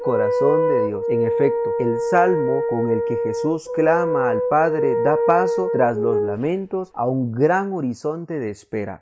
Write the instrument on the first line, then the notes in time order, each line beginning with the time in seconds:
horn
0.00 B4
0.92 A#4
3.65 B4
4.57 A#4
5.92 G#4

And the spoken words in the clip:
corazón de Dios. En efecto, el salmo con el que Jesús clama al Padre da paso tras los lamentos a un gran horizonte de espera.